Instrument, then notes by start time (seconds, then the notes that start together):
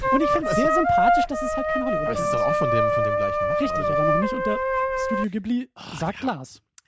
flute
0.01 C5
0.19 D5
0.41 D#5
0.84 F5
1.29 D#5
2.14 D5
3.61 D#5
3.81 D5
4.21 C5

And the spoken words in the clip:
Und ich finde es Also- sehr sympathisch, dass es halt kein Hollywood-Film aber es ist doch auch von dem, von dem gleichen Macher, Richtig, aber noch nicht unter Studio Ghibli, sagt Lars.